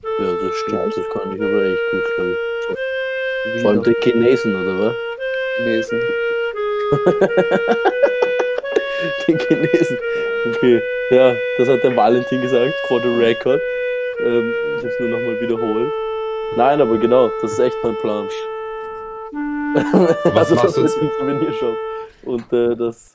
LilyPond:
\new Staff \with { instrumentName = "clarinet" } { \time 4/4 \tempo 4 = 87 a'2 ais'2 | c''4. ais'2 c''8~ | c''8 ais'4 gis'4 ais'4 b'8~ | b'8 cis''4 b'4 ais'4 b'8~ |
b'4. cis''2 b'8~ | b'8 ais'4 b'4 a'4.~ | a'1 | d'4 d''4 a'2 | }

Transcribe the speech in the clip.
Ja, das stimmt. Ja. Das kann ich aber echt gut, glaube ich. Wie Vor allem den Chinesen, oder was? Chinesen. den Chinesen. Okay. Ja, das hat der Valentin gesagt, for the record. Ähm, ich habe es nur nochmal wiederholt. Nein, aber genau, das ist echt mein Plan. Was also machst das du mit dem Souvenirshop. Und äh, das.